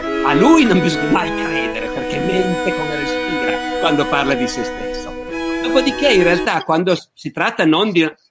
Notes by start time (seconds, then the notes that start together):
0.00 C#4 E4 G#4 E5
0.59 B3 D#4 B4 F#5
0.90 A3
1.19 G#3 E4 G#5
1.49 A3
1.75 B3 D#4 F#5
5.28 E4 G#5
5.90 D#4 F#4